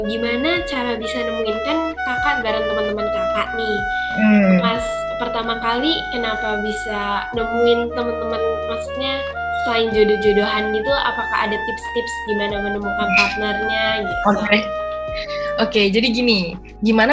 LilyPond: \new Staff \with { instrumentName = "clarinet" } { \time 4/4 \tempo 4 = 122 cis''2 dis''4 e''4 | fis''4 d''4 e''4 fis''4~ | fis''4 e''2 fis''4~ | fis''2. f''4 |
dis''2 cis''4 f''4 | g''2 a''2 | ais''4 a''8 g''8 f''4 g''4~ | g''8 f''8 dis''2 d''4 | }